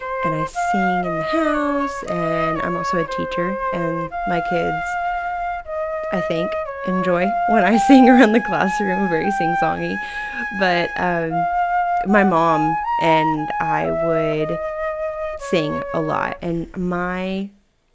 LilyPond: \new Staff \with { instrumentName = "flute" } { \time 4/4 \tempo 4 = 117 c''4 f''4 dis''4 cis''4 | dis''4 cis''4 c''2 | f''2. dis''4~ | dis''4 cis''4 f''4 g''4 |
gis''2 g''4 gis''4~ | gis''2 f''4. fis''8 | gis''4 ais''4 gis''4 e''4 | dis''2 cis''2 | }